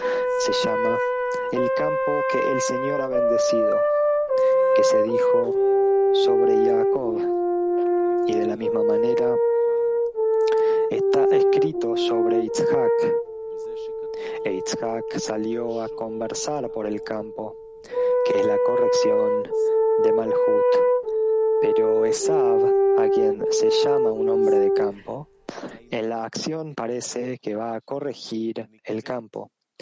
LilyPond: \new Staff \with { instrumentName = "horn" } { \time 4/4 \tempo 4 = 77 b'2 c''2 | d''4. c''4 b'8 g'4~ | g'4 f'2 ais'4~ | ais'4 a'4 g'4 f'4 |
ais'4 a'2.~ | a'2. b'4~ | b'4 a'4 b'4 a'4~ | a'8 g'4. a'4 g'4 | }